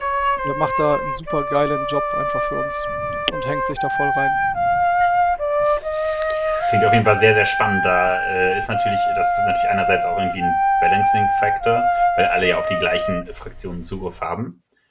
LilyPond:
\new Staff \with { instrumentName = "flute" } { \time 4/4 \tempo 4 = 145 cis''4 c''2 d''4~ | d''1 | c''4 g''2 f''4~ | f''4 d''4 dis''2 |
f''4 g''2.~ | g''4 f''2.~ | f''4 g''2. | f''2 dis''2 | }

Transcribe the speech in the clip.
der macht da einen super geilen Job einfach für uns und hängt sich da voll rein. Klingt auf jeden Fall sehr, sehr spannend. Da äh, ist natürlich, das ist natürlich einerseits auch irgendwie ein Balancing-Faktor, weil alle ja auf die gleichen Fraktionen Zugriff haben,